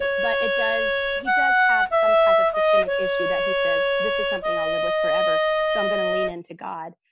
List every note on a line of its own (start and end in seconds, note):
0.00 1.25 C#5
1.25 1.88 F#5
1.90 2.53 E5
2.53 2.84 D#5
2.86 4.42 C#5
4.42 6.31 D#5